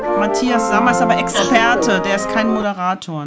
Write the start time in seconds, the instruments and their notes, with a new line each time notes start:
0.00 double bass A#3, trombone D4, saxophone F4, flute D5
0.23 saxophone G4, flute E5
0.45 double bass A3, trombone C4, saxophone A4, flute F5
0.66 double bass G3
0.87 double bass F3
1.30 double bass A#3, trombone C#4, saxophone F4, flute C#5
1.54 double bass G#3
1.75 double bass F#3, saxophone A#4, flute D#5
2.16 double bass G#3, trombone C4, saxophone G#4
2.41 saxophone F#4